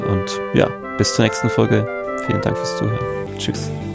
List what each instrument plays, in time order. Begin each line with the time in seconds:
0.00 tuba G3, trombone G4, horn B4, trumpet D5
0.80 tuba C4, horn C5, trumpet E5
1.02 tuba B3
1.22 tuba A3, trombone A4, trumpet F5
1.62 tuba B3, trombone G4, horn D5, trumpet G5
1.86 trumpet F5
2.06 tuba C4, trumpet E5
2.26 trombone A4, horn C5
2.37 trombone A#4
2.45 tuba F3, trombone A4, trumpet D5
2.87 tuba G3, trombone G4, horn B4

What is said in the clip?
Und ja, bis zur nächsten Folge. Vielen Dank fürs Zuhören. Tschüss.